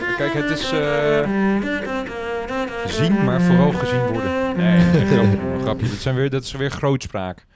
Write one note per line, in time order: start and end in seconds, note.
0.00 0.20 F4
0.20 0.37 E4
0.37 0.57 D4
0.62 0.83 C4
0.83 1.03 A#3
1.03 1.23 A3
1.24 1.62 G3
1.62 1.83 D4
1.85 2.06 C4
2.07 2.48 A#3
2.48 2.68 C4
2.68 2.89 A#3
2.92 3.10 A3
3.10 3.30 G3
3.30 3.71 F3
3.73 4.14 B3
4.15 4.55 C4
4.55 4.96 F3
4.96 5.36 G3
5.36 5.78 C3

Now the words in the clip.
Kijk, het is zien, maar vooral gezien worden. Nee, nee, grapje, jongen. Grapje. Dat, zijn weer, dat is weer grootspraak.